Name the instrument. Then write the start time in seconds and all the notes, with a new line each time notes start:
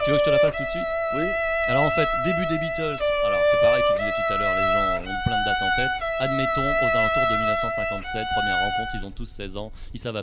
violin
0.00 D5
0.53 E5
3.00 D5
3.98 E5
5.05 F#5
6.00 E5
8.03 F#5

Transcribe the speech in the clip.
Tu veux que je te la fasse tout de suite? Oui Alors en fait, début des Beatles. Alors c'est pareil, tu disais tout à l'heure, les gens ont plein de dates en tête. Admettons aux alentours de 1957, première rencontre, ils ont tous 16 ans, ils savent à